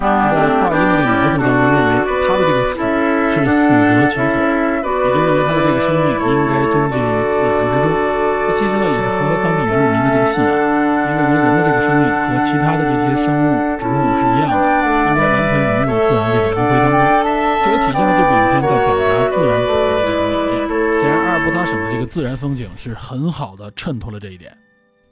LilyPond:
<<
  \new Staff \with { instrumentName = "flute" } { \time 4/4 \tempo 4 = 87 g'4 d''4 a'4 d''4 | e''4 fis''4 e''4 d''4~ | d''4 cis''4 d''2~ | d''2 e''4 fis''4~ |
fis''1 | a''4 g''8 fis''8 e''2 | fis''8 g''8 a''4 g''4 fis''8 e''8 | d''2 cis''2 | }
  \new Staff \with { instrumentName = "oboe" } { \time 4/4 d'4 g'4 fis'4 b'4 | a'2. b'4~ | b'4 a'2.~ | a'1~ |
a'1~ | a'4 d''2 cis''4 | d''4 e''4 d''4 cis''4 | b'2 a'2 | }
  \new Staff \with { instrumentName = "clarinet" } { \time 4/4 b8 c'8 d'8 e'8 fis'2 | e'4 d'4 e'4 fis'4 | e'2 fis'2~ | fis'2 cis'4 d'4~ |
d'1 | e'4 d'4 b'4 a'4~ | a'2 d'8 e'8 fis'4~ | fis'4 e'2. | }
  \new Staff \with { instrumentName = "bassoon" } { \time 4/4 g8 a8 b8 cis'8 d'4 b4 | cis'4 d'4 cis'4 b4 | e4 a4 d2~ | d4 fis4 a4 d4~ |
d2. d'4 | cis'4 b8 a8 g4 a4 | d'4. cis'8 b4 ais4 | b8 a8 gis4 a2 | }
>>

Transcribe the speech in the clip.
那在话音的这个描述当中，认为他的这个死是死得其所，也就认为他的这个生命应该终结于自然之中。这其实呢也是符合当地原住民的这个信仰，即认为人的这个生命和其他的这些生物、植物是一样的，应该完全融入自然这个轮回当中。这也体现了这部影片在表达自然主义的这种理念。显然，阿尔伯塔省的这个自然风景是很好的衬托了这一点。